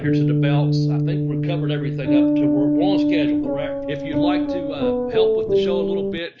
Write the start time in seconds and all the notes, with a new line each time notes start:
0.00 D3
2.05 D4
3.43 C#4
4.12 D4
4.44 C#4
4.79 B3
5.12 A3
5.48 G3